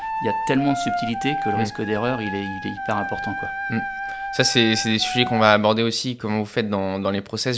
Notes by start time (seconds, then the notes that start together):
0.00 A5
0.56 F5
1.12 G5
1.68 G#5
2.75 G5
4.96 F#5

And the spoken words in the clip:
il y a tellement de subtilité que le mm. risque d'erreur, il est, il est, hyper important. Quoi. Mm. Ça, c'est des sujets qu'on va aborder aussi, comment vous faites dans, les process.